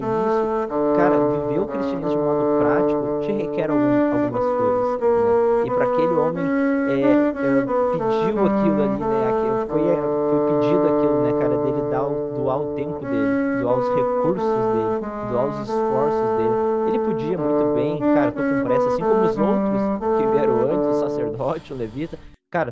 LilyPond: \new Staff \with { instrumentName = "bassoon" } { \time 4/4 \tempo 4 = 90 a4 d4. cis8 d4~ | d4. d'4 b4 ais8~ | ais8 b4 cis'4 d'8 cis'8 b8 | a8 g4 a4 d4.~ |
d2.~ d8 cis'8~ | cis'8 b4 a4 gis4 a8~ | a2 d4 d'8 cis'8 | b8 a8 g4 a4 d4 | }